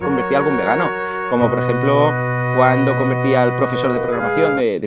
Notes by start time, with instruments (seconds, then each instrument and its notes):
0.00 tuba F#3, trombone F#4, horn A#4, trumpet C#5
1.37 tuba B2, horn B4, trumpet D#5
3.70 tuba B3
3.95 tuba A#3
4.11 tuba G#3, trombone G#4
4.18 trumpet F5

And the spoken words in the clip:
convertí a algún vegano, como por ejemplo cuando convertí al profesor de programación de,